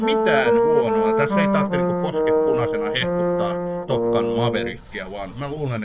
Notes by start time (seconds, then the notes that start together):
0.00 A3
0.42 A#3
0.84 A3
1.28 G3
1.68 F3
2.11 D#3
3.00 F3
3.86 A#2